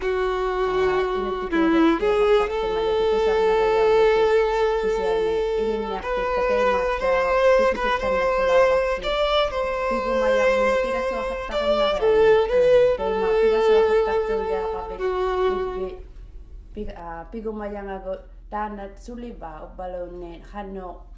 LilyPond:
\new Staff \with { instrumentName = "violin" } { \time 4/4 \tempo 4 = 120 fis'2. e'4 | gis'4 a'2.~ | a'1 | b'2 c''4. b'8 |
c''2 d''4 c''4~ | c''2. d''4 | a'4 b'4 a'2~ | a'2 fis'2 | }